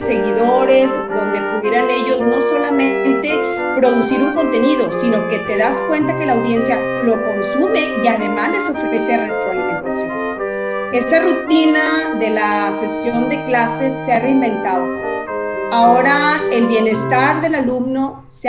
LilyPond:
<<
  \new Staff \with { instrumentName = "trumpet" } { \time 4/4 \tempo 4 = 110 g'4. a'8 ais'4 c''4 | d''4 e''4 f''4 g''4 | c''4 d''2 c''4 | dis''4 d''4 dis''4 f''4 |
g''4 f''4 dis''4 d''4 | dis''4 f''4 g''2~ | g''2. dis''4 | c''4 d''2 c''4 | }
  \new Staff \with { instrumentName = "horn" } { \time 4/4 d'2 g'4 f'4~ | f'4 g'4 f'4 g'4 | c''2 b'4 g'4 | c''4 d''4. c''8 ais'8 gis'8 |
g'4 c''8 d''8 g'8 a'8 b'4 | c''4 ais'2.~ | ais'2 g'2 | c''2 b'4 g'4 | }
  \new Staff \with { instrumentName = "trombone" } { \time 4/4 ais4. c'8 d'4 c'4 | ais2 c'8 d'8 e'8 f'8 | g'4 gis'4 g'8 f'8 dis'4 | g'2. f'4 |
dis'4. d'8 dis'8 f'8 g'4~ | g'4 f'4 dis'2~ | dis'2 d'4 c'8 d'8 | dis'4 gis'4 g'8 f'8 e'4 | }
  \new Staff \with { instrumentName = "tuba" } { \time 4/4 g2. a4 | ais4 g4 a8 b8 c'8 d'8 | dis'8 c'8 f4 g4 c4 | c'4 b4 c'4 d'4 |
dis'4 a8 b8 c'4 g4 | c'4 d'4 dis'2 | dis2 b4 c'8 ais8 | gis8 g8 f4 g4 c4 | }
>>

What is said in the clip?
seguidores, donde pudieran ellos no solamente producir un contenido, sino que te das cuenta que la audiencia lo consume y además les ofrece retroalimentación. Esta rutina de la sesión de clases se ha reinventado. Ahora el bienestar del alumno se